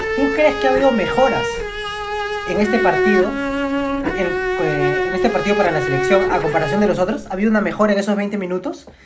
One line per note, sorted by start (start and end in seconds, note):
0.00 0.38 A4
0.38 0.79 G#4
0.80 1.60 A#4
1.60 2.62 G#4
2.63 3.23 F#4
3.23 4.04 C#4
4.09 5.27 F#4
5.27 5.68 G#4
5.68 6.29 F#4
6.32 6.42 G#4
6.44 6.51 A4
6.51 6.92 G#4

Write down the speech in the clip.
¿Tú crees que ha habido mejoras en este partido en, en, este partido para la selección a comparación de los otros? ¿Ha habido una mejora en esos 20 minutos?